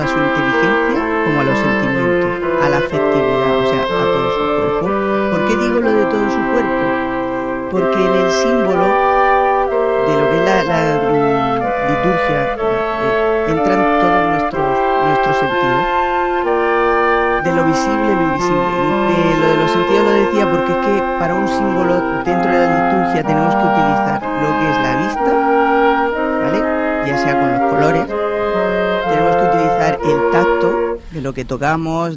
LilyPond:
<<
  \new Staff \with { instrumentName = "flute" } { \time 4/4 \tempo 4 = 62 c''2. e''4 | d''2 c''2 | e''4 g''4 e''4 f''4~ | f''4 e''4 f''4 g''4 |
a''4 g''2 a''4~ | a''4 g''2 f''4 | g''4 gis''4 g''4 dis''4 | f''4 dis''4 f''4 cis''4 | }
  \new Staff \with { instrumentName = "oboe" } { \time 4/4 g'4 a'4. b'8 c''4~ | c''4 b'4 g'2 | c''4 d''4 c''4. e''8 | d''4 cis''4 d''4 c''4~ |
c''4 d''4 c''2~ | c''2~ c''8 ais'8 gis'4 | ais'4 c''4 ais'4. gis'8~ | gis'8 ais'8 c''2 ais'4 | }
  \new Staff \with { instrumentName = "clarinet" } { \time 4/4 e'2 f'4 g'4 | a'4 g'8 f'8 e'2 | g'2. a'4 | b'4 a'2 g'4 |
f'2 e'4 f'4~ | f'2 e'4 c'4 | ais4 dis'4 cis'4 dis'4 | f'8 g'8 gis'4 a'4 f'4 | }
  \new Staff \with { instrumentName = "bassoon" } { \time 4/4 c'8 ais8 a8 g8 f8 e8 d8 c8 | f8 d8 g4 c2 | c'4 b4 ais4 a4 | gis4 a4 d'4 e'4 |
f'4 ais4 c'4 f8 g8 | a8 ais8 c'4 c4 f4 | g4 gis4 ais4 c'4 | cis'4 gis8 fis8 f4 ais4 | }
>>